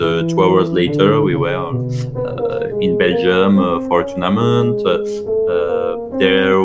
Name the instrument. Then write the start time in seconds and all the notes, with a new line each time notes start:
tuba
0.00 E3
0.86 D3
1.31 C#3
1.71 B2
2.15 B3
2.38 A#3
2.70 G#3
3.10 A#3
3.54 C4
3.94 C#4
4.39 G#3
5.25 A3
5.67 A#3
6.11 C4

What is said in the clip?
uh, two hours later we were uh, in Belgium uh, for a tournament. Uh, there